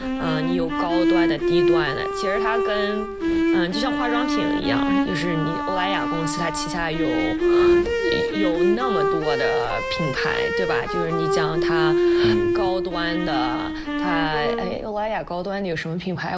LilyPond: \new Staff \with { instrumentName = "viola" } { \time 4/4 \tempo 4 = 130 c'4. d'8 e'4 f'4 | g'2. e'4 | d'2 cis'4 d'4~ | d'2. dis'4 |
f'4 ais'4 dis'8 f'8 g'4 | ais'4 c''4 ais'4. gis'8 | g'4 f'2. | dis'2 d'4 ais4 | }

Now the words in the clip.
嗯，你有高端的、低端的。其实它跟，嗯，就像化妆品一样，就是你欧莱雅公司它旗下有有那么多的品牌，对吧？就是你讲它高端的，它哎，欧莱雅高端的有什么品牌？